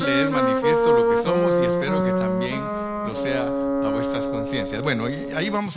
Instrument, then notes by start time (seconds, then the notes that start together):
bassoon
0.00 C#4
0.30 C4
0.61 A#3
1.23 F3
1.86 F#3
2.49 G#3
3.11 C#3